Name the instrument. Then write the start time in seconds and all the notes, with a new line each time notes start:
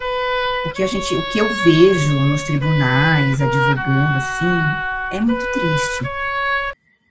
oboe
0.00 B4
0.74 C#5
2.60 B4
3.39 A#4
3.75 F#4
5.27 B4
6.03 C#5